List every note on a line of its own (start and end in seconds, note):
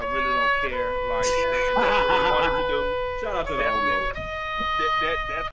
0.00 0.69 C#5
0.71 3.45 B4
3.45 4.14 C#5
4.14 5.51 D#5